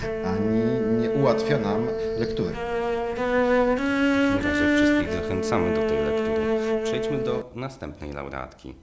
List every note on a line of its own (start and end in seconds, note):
0.01 2.53 A3
2.53 3.16 A#3
3.16 3.77 B3
3.77 4.40 C#4
4.41 5.04 D4
5.05 7.42 A3